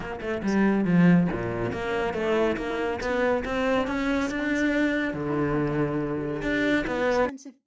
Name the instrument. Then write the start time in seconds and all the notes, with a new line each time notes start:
cello
0.00 A#3
0.20 A3
0.43 G3
0.85 F3
1.32 A#2
1.72 A#3
2.13 A3
2.56 A#3
3.00 B3
3.44 C4
3.87 C#4
4.30 D4
5.13 D3
6.42 D4
6.86 B3